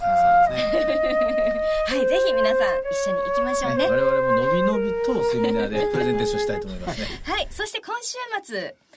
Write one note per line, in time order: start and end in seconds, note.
0.00 0.46 F5
0.46 1.89 D#5
1.90 2.83 C5
2.83 3.77 C#5
3.77 4.72 C5
4.72 5.67 A#4
5.71 6.66 G#4